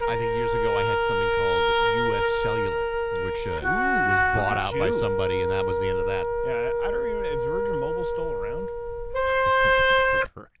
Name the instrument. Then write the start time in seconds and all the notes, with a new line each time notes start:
oboe
0.00 A#4
3.62 F#4
4.70 A#4
9.14 C5